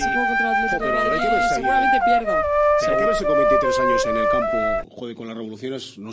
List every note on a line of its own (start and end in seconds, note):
0.00 0.79 G5
0.79 1.19 D#5
1.19 1.59 F5
1.62 2.01 G5
2.01 2.21 F5
2.23 2.43 D#5
2.43 2.80 D5
2.80 3.21 D#5
3.22 3.62 D5
3.62 4.03 C5
4.03 4.41 D5
4.41 4.82 E5